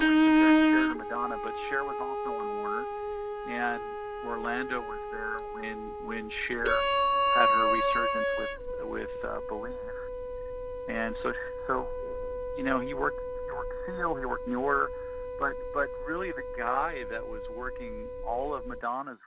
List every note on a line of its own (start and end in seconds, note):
0.00 0.93 D#4
0.93 6.65 G#4
6.66 8.56 C#5
8.56 18.80 B4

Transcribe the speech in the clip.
wouldn't compare Cher to Madonna, but Cher was also on Warner, and Orlando was there when when Cher had her resurgence with with uh, Believe, and so so you know he worked he worked Seal, he worked New Order, but but really the guy that was working all of Madonna's